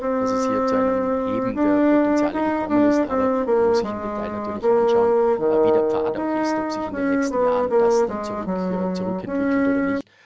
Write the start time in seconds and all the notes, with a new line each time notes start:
0.00 C4
1.54 D4
2.32 D#4
2.68 D4
3.08 C4
3.46 A#3
3.83 G#3
4.62 A#3
5.38 D#3
6.15 D#4
6.92 C#4
7.30 B3
7.69 A#3
8.07 G#3
8.45 F#3
9.26 C#4